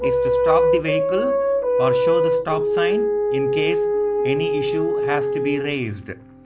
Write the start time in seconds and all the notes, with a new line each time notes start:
0.00 B4
0.84 C#5
1.62 B4
2.47 G#4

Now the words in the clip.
is to stop the vehicle or show the stop sign in case any issue has to be raised.